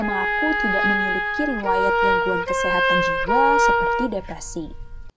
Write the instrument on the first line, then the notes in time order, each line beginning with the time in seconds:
oboe
0.00 G#4
1.64 A#4
2.46 C5
3.27 A#4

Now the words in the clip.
mengaku tidak memiliki riwayat gangguan kesehatan jiwa seperti depresi.